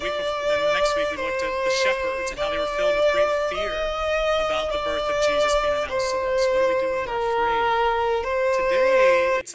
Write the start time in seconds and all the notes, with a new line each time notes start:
0.00 D5
1.16 C5
2.36 D5
3.54 D#5
4.70 D5
5.88 C5
7.06 A#4
8.24 C5